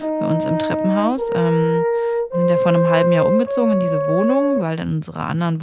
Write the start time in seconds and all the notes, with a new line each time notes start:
0.00 D#4
1.17 A#4
2.31 C5
3.46 C#5